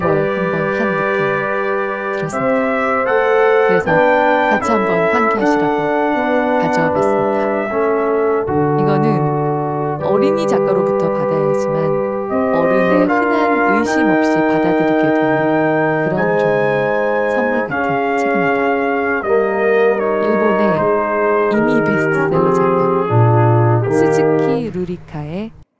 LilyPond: <<
  \new Staff \with { instrumentName = "trumpet" } { \time 4/4 \tempo 4 = 78 d''2. e''4 | fis''4 g''4 e''4 fis''4~ | fis''4 e''2 d''4~ | d''1 |
dis''4 f''4 g''2~ | g''4 gis''2 f''4~ | f''4 dis''4 cis''4 c''4 | ais'4 gis'2 g'4 | }
  \new Staff \with { instrumentName = "horn" } { \time 4/4 b'2. c''4~ | c''4 b'4 a'2 | b'2 a'2~ | a'4 b'2. |
c''4 ais'2.~ | ais'4 c''2 gis'4~ | gis'4 ais'2 gis'4~ | gis'8 g'4. f'4 dis'4 | }
  \new Staff \with { instrumentName = "trombone" } { \time 4/4 g'1 | a'4 d'4 e'4 d'4~ | d'2 cis'4 fis'4~ | fis'4 g'2.~ |
g'4 f'4 dis'2~ | dis'2. cis'4~ | cis'4 ais4 dis'2~ | dis'8. cis'16 c'4 d'4 ais4 | }
  \new Staff \with { instrumentName = "tuba" } { \time 4/4 g2. c'4 | a4 b4 cis'4 d'4 | b4 g4 a4 d4~ | d4 g2. |
c'8. d'4~ d'16 dis'2 | dis4 gis2 cis'4~ | cis'4 g2 gis4 | dis4 f4 ais,4 dis4 | }
>>